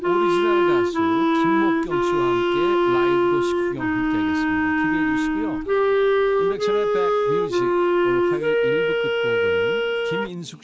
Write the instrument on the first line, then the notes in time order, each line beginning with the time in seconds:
clarinet
0.00 F4
0.92 E4
1.87 F4
3.76 D#4
5.65 G4
6.56 G#4
7.49 F4
8.39 A#4